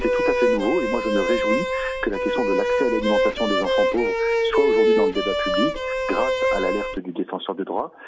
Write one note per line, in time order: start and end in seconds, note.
0.00 0.58 B4
0.58 2.10 C5
2.13 3.01 B4
3.01 3.32 C5
3.36 3.64 D5
3.64 3.94 C5
3.97 4.52 A#4
4.52 5.12 A4
5.15 5.74 D5
5.74 6.95 C5